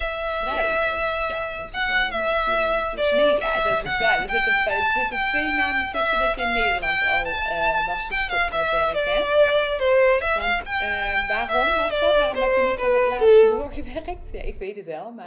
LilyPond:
\new Staff \with { instrumentName = "violin" } { \time 4/4 \tempo 4 = 141 e''1 | fis''4 e''2 d''4 | e''4 fis''4 g''4 a''4 | g''2 e''4 f''4 |
g''4 a''2 g''8 f''8 | e''4 d''2 c''4 | e''8 f''8 g''2 e''4 | d''4 c''4 b'4 a'4 | }